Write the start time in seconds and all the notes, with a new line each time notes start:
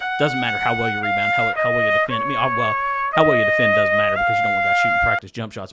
0.00 F#5
1.03 F5
1.55 D#5
2.09 C#5
3.12 D#5
4.15 F5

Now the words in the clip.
Doesn't matter how well you rebound how, how well you defend. I mean uh, well how well you defend does matter because you don't want guys shooting practice jump shots